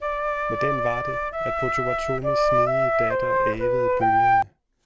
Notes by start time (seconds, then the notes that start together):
0.00 D5
1.32 E5
2.23 D5
2.66 E5
3.09 C5
3.58 B4
4.00 G5